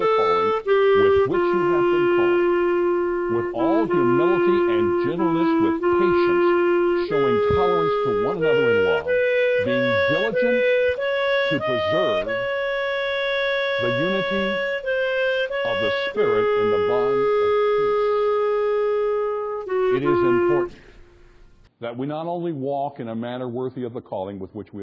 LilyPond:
\new Staff \with { instrumentName = "clarinet" } { \time 4/4 \tempo 4 = 93 a'4 g'4 f'2~ | f'4. e'8 f'2 | e'4 f'2 gis'4~ | gis'4 ais'4 b'4 cis''4 |
b'4 cis''4 dis''4 cis''4~ | cis''2. c''4 | cis''4 gis'2.~ | gis'2~ gis'8 fis'8 f'4 | }